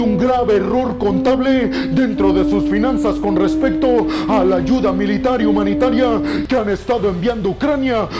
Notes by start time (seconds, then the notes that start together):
0.00 B3
1.08 C4
2.14 D4
3.20 D#4
4.27 C4
5.38 D4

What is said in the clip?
un grave error contable dentro de sus finanzas con respecto a la ayuda militar y humanitaria que han estado enviando Ucrania.